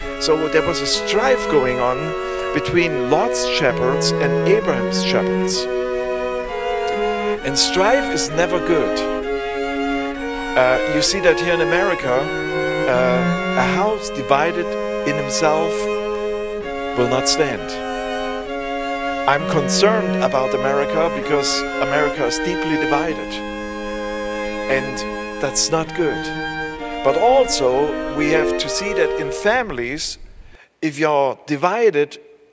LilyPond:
<<
  \new Staff \with { instrumentName = "violin" } { \time 4/4 \tempo 4 = 65 e''2. dis''4 | cis''2 dis''4 f''4 | fis''4 dis''4 f''4 fis''4 | gis''4 fis''4 f''4 dis''4~ |
dis''2 f''4 fis''4 | f''4 dis''2 f''4 | g''4 gis''2. | g''4 f''4 dis''2 | }
  \new Staff \with { instrumentName = "violin" } { \time 4/4 cis''4 b'4 cis''4 b'4~ | b'4 ais'4 b'2 | ais'4 gis'2 ais'8 c''8 | cis''4. c''8 cis''4 c''4~ |
c''2 cis''4 dis''4 | cis''2 c''4 cis''8 c''8 | ais'4 c''2. | ais'2~ ais'8 a'8 ais'4 | }
  \new Staff \with { instrumentName = "viola" } { \time 4/4 gis'2 fis'2 | gis'4 fis'2 gis'4 | cis'4 dis'4 cis'4. dis'8 | f'4 fis'4 gis'2~ |
gis'1~ | gis'4 ais'4 gis'2 | dis'1~ | dis'4 d'8 c'16 d'16 dis'8 f'8 g'4 | }
  \new Staff \with { instrumentName = "cello" } { \time 4/4 cis'4 gis4 ais4 b4 | e4 fis4 b4 ais8 gis8 | ais4 c'4 cis'4 ais4~ | ais4 dis4 f8 fis8 gis4~ |
gis2 cis'4 c'4 | cis'4 fis4 gis4 cis'4 | dis'4 gis2. | dis4 ais4 c'4 ais4 | }
>>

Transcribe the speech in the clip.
So there was a strife going on between Lot's shepherds and Abraham's shepherds. And strife is never good. Uh, you see that here in America, uh, a house divided in himself will not stand. I'm concerned about America because America is deeply divided. And that's not good. But also, we have to see that in families, if you're divided,